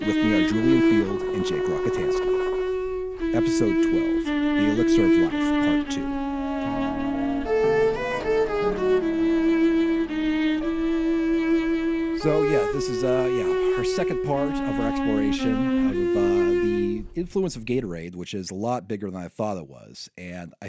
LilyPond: \new Staff \with { instrumentName = "viola" } { \time 4/4 \tempo 4 = 113 dis'4 e'4 fis'2~ | fis'2 e'2 | d'4 e'4 d'4 cis'4~ | cis'2 a'4 b'8 a'8 |
gis'8 fis'8 e'2 dis'4 | e'2. gis'4 | fis'2. cis'4~ | cis'4 c'4 f'2 | }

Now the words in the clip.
With me are Julian Feeld and Jake Rockatansky. Episode 12 The Elixir of Life, Part 2. So yeah, this is uh yeah our second part of our exploration of uh, the influence of Gatorade, which is a lot bigger than I thought it was, and I